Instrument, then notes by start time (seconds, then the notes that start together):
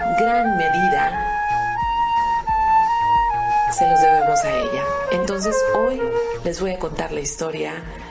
flute
0.00 F5
0.44 G5
1.10 G#5
1.75 A#5
2.45 A5
2.86 A#5
3.29 G#5
3.77 G5
4.20 F5
4.42 D#5
4.62 C#5
5.06 C5
5.30 C#5
5.41 D#5
5.51 C5
5.97 A#4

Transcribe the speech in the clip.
gran medida se los debemos a ella. Entonces hoy les voy a contar la historia